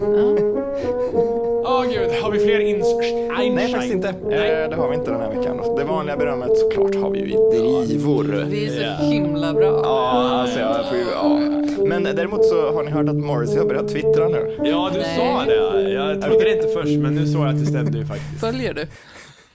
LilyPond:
\new Staff \with { instrumentName = "tuba" } { \time 4/4 \tempo 4 = 107 gis4 cis'8 b8 ais4 b8 ais8 | gis4 ais4 b4 fis8 gis8 | ais8 b8 cis'8 b8 ais8 fis8 b8 a8 | g4 a4 d2 |
d'4 a4 b4 cis'4 | d'4 g4 a4 d4 | gis4 a4 d'8 cis'8 b8 a8 | g4 a4 d2 | }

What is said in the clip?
Ja. Ja, gud. Har vi fler ins... Einstein? Nej, faktiskt inte. Nej. Eh, det har vi inte den här veckan. Det vanliga berömmet såklart har vi ju i drivor. Vi är så Ja. himla bra. Ja, alltså jag får ju, ja. Men däremot så har ni hört att Morrissey har börjat twittra nu. Ja, du Nej. sa det. Jag trodde det inte först, men nu såg jag att det stämde ju faktiskt. Följer du?